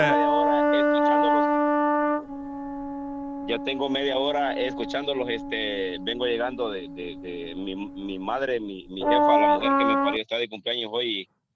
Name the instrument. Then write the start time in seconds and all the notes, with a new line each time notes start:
trombone
0.00 D4
2.21 C#4
9.02 D4
9.60 C#4